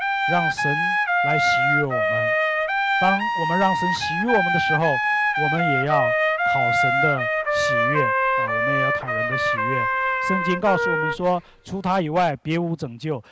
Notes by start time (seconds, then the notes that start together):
0.00 G5
0.56 G#5
1.06 F5
1.89 D#5
2.67 G5
3.19 A#5
3.99 G#5
4.27 G5
4.82 G#5
5.34 G5
5.58 F5
5.88 D#5
6.37 F5
7.17 D#5
7.45 D5
7.94 C5
8.47 D5
9.07 D#5
9.31 D5
9.56 C5
10.65 A#4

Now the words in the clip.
让神来喜悦我们。当我们让神喜悦我们的时候，我们也要讨神的喜悦。啊，我们也要讨人的喜悦。圣经告诉我们说，除他以外，别无拯救。